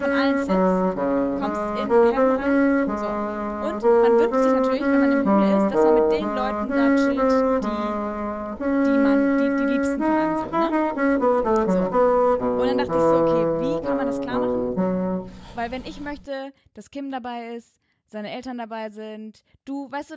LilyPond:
\new Staff \with { instrumentName = "bassoon" } { \time 4/4 \tempo 4 = 126 cis'4 fis4 cis4 gis4 | ais8 c'8 cis'4 gis2 | ais4 c'4 cis'4 g4 | dis4 gis4 cis'4 c'4 |
gis2 cis'2~ | cis'4 dis'4 e'8 dis'8 cis'8 b8 | a8 fis8 b4 b,4 e4~ | e4 cis4 b,4 fis4 | }